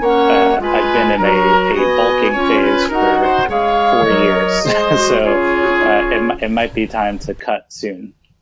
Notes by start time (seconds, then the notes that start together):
0.00 A#3 C#4 C#5 F#5
0.58 G#3 F4 B4 G#5
1.16 F#3 F#4 A#4 A#5
1.74 B3 D#5 G#5
2.31 C#4 F4 C#5
2.62 B4
2.88 D#4 F#4 A#4 F#5
3.22 C5
3.47 G#3 G#4 C#5 F5
4.04 F#3 A#4 D#5
4.63 G#3 G#4 C5
4.93 F#4
5.21 C#3 F4 G#4 C#5